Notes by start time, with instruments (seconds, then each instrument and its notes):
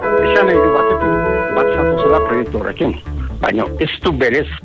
0.00 tuba G#3, trombone E4, horn B4, trumpet B4
0.50 tuba A3, trumpet C#5
0.75 horn A4
1.00 tuba E3, horn G#4, trumpet B4
1.22 tuba F#3, horn A4
1.48 tuba G#3, horn B4
1.73 tuba E3
1.96 tuba A3, trumpet C#5
2.22 horn A4